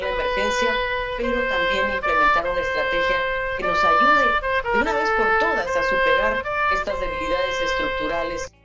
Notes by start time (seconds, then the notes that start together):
0.01 B4
1.22 C5
2.01 D5
2.44 C5
3.61 D5
4.42 C5
4.63 A#4
4.84 A4
5.65 C5
6.44 D5
6.88 C5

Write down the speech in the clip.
la emergencia, pero también implementar una estrategia que nos ayude de una vez por todas a superar estas debilidades estructurales